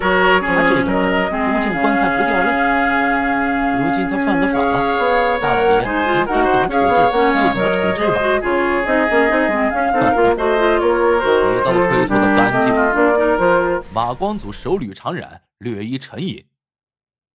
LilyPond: <<
  \new Staff \with { instrumentName = "flute" } { \time 4/4 \tempo 4 = 139 cis''2 dis''2 | f''1~ | f''4. gis''4 f''4.~ | f''8 fis''4 gis''4 fis''4 f''8~ |
f''8 fis''8 f''8 dis''2 cis''8~ | cis''8 dis''2 f''4. | dis''4 cis''4 c''2 | ais'4 dis''4 d''4 c''4 | }
  \new Staff \with { instrumentName = "oboe" } { \time 4/4 ais'4 gis'4 ais'4 gis'4~ | gis'1~ | gis'2~ gis'8 cis''4.~ | cis''4. c''4 ais'8 c''8 cis''8~ |
cis''2~ cis''8 c''4 gis'8~ | gis'2. a'8 ais'8 | c''4 ais'2 a'4 | g'4. f'4 ais'4. | }
  \new Staff \with { instrumentName = "clarinet" } { \time 4/4 fis'4 cis'2 c'4 | cis'1~ | cis'2~ cis'8 gis'4.~ | gis'8 ais'4 dis'8 f'8 fis'4 gis'8~ |
gis'8 cis'4 ais'4 gis'8 fis'8 f'8~ | f'8 dis'8 cis'8 dis'8 c'8 cis'8 dis'8 f'8 | fis'8 f'4. fis'4 f'8 dis'8 | d'4 c'4 d'8 dis'8 f'4 | }
  \new Staff \with { instrumentName = "bassoon" } { \time 4/4 fis4 f4 fis4 gis4 | cis1~ | cis4. cis'2 b8~ | b8 ais4 gis4 dis'4 cis'8 |
b8 ais8 gis8 fis4 gis4 cis8~ | cis8 c'8 ais8 c'8 gis8 cis'8 c'8 ais8 | a4 ais4 dis4 f4 | g4 a4 ais4 f4 | }
>>